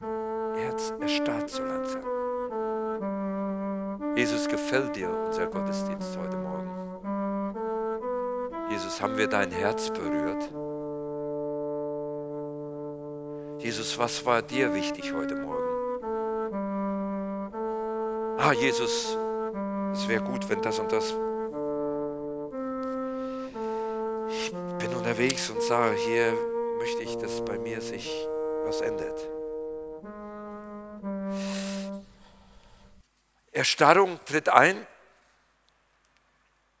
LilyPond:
\new Staff \with { instrumentName = "bassoon" } { \time 4/4 \tempo 4 = 60 a4 d'8 c'8 b8 a8 g4 | d'4 a8 g8 fis4 g8 a8 | b8 e'8 c'8 a8 d'8 d4.~ | d2~ d8 d'8 cis'8 b8 |
a8 g4 a4 ais8 a8 g8~ | g8 a4 d4 c'4 a8~ | a8 f4 ais4. ais,4 | dis2 gis4 g4 | }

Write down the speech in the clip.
Herz erstarrt so langsam. Jesus, gefällt dir unser Gottesdienst heute Morgen? Jesus, haben wir dein Herz berührt? Jesus, was war dir wichtig heute Morgen? Ah, Jesus, es wäre gut, wenn das und das. Ich bin unterwegs und sage, hier möchte ich, dass bei mir sich was ändert. Erstarrung tritt ein,